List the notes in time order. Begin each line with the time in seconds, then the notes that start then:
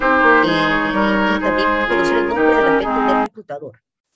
0.00 C4 D#4 G4 C5
0.22 A#3
0.46 G#3 G#4
0.70 C#5
0.92 G3 A#4
1.39 G#3 G#4 C5
1.87 C#3 F4 A#4
2.32 D#3 D#4 G4
2.59 C#4
2.80 G#3 C4 D#4 G#4